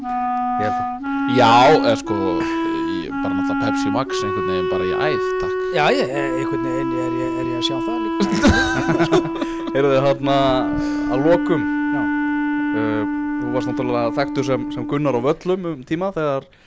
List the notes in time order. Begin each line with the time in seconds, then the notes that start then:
0.00 B3
0.99 C#4
2.03 E4
3.06 C#4
4.05 F#4
6.10 E4
10.18 D4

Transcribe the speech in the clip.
Ég held að. Já eða sko ég, bara náttúrulega Pepsi Max einhvern veginn bara í æð, takk. Já, ég, einhvern veginn er, ég- er ég að sjá það líka. Heyrðu þið hérna að lokum uh, þú varst náttúrulega þekktur sem, sem Gunnar á völlum um tíma þegar,